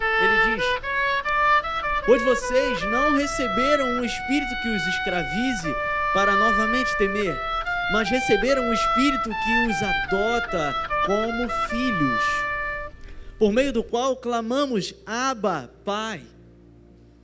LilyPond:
\new Staff \with { instrumentName = "oboe" } { \time 4/4 \tempo 4 = 149 a'4. b'8 cis''4 d''4 | e''8 d''8 cis''4 b'4 d''4 | e''2 fis''2~ | fis''2 d''2~ |
d''2 e''4 f''4 | g''4 e''2 a''4 | g''4 f''4 e''4 d''8 e''8 | f''8 e''8 d''2. | }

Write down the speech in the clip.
ele diz: Pois vocês não receberam um espírito que os escravize para novamente temer, mas receberam um espírito que os adota como filhos, por meio do qual clamamos: Abba, Pai.